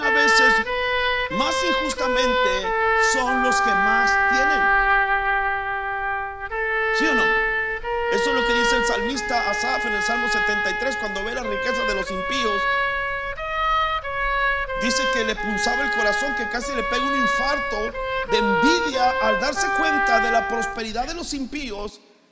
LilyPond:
\new Staff \with { instrumentName = "oboe" } { \time 4/4 \tempo 4 = 92 a'4 b'4 c''4 b'4 | a'4 g'2.~ | g'2 a'2 | ais'2 gis'2~ |
gis'4. c''4 cis''4.~ | cis''8 dis''4 cis''4 c''4 gis'8~ | gis'4. cis''2 c''8 | ais'4 c''4 g'2 | }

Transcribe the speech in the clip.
a veces más injustamente son los que más tienen. ¿Sí o no? Eso es lo que dice el salmista Asaf en el Salmo 73 cuando ve la riqueza de los impíos. Dice que le punzaba el corazón, que casi le pega un infarto de envidia al darse cuenta de la prosperidad de los impíos